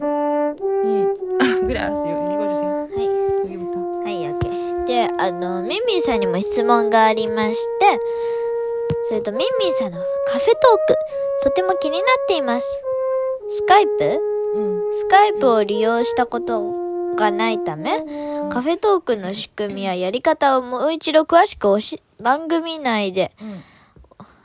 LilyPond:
\new Staff \with { instrumentName = "horn" } { \time 4/4 \tempo 4 = 103 d'4 g'4 fis'4 d'4~ | d'4 g'4 f'2~ | f'2 ais'4 gis'4 | ais'1 |
c''4 cis''4 dis''4 cis''4~ | cis''2 c''4 gis'4~ | gis'2. ais'4 | f'2~ f'8 dis'8 d'4 | }